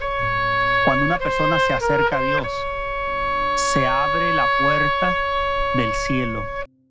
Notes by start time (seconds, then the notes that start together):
0.00 C#5
1.20 C5
1.80 A#4
2.10 C5
2.43 C#5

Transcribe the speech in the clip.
Cuando una persona se acerca a Dios, se abre la puerta del cielo.